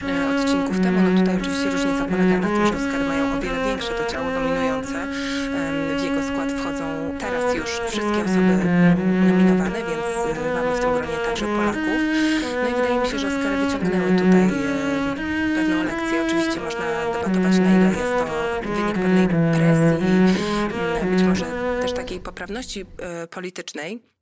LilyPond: \new Staff \with { instrumentName = "cello" } { \time 4/4 \tempo 4 = 87 cis'4 fis4 cis'4 fis8 gis8 | cis'4 c'8 ais8 c'4 cis'4~ | cis'2~ cis'8 b8 ais8 gis8 | fis8 f8 fis4 ais4 b4 |
ais8 gis8 dis'4 b4 cis'4 | fis4 cis'4 dis'4 e'4 | ais4 fis4 b8 ais8 gis8 fis8 | e4 fis8 gis8 ais8 fis8 b4 | }